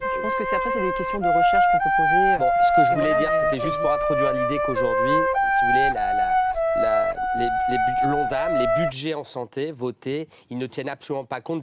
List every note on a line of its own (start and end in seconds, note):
0.00 1.19 C5
1.20 1.78 F5
1.78 2.38 G5
2.38 2.95 F5
2.95 3.54 D#5
3.57 4.75 D5
4.75 5.33 C5
5.33 5.93 G5
5.94 6.53 F#5
6.54 7.13 E5
7.14 8.30 F#5
8.30 8.90 E5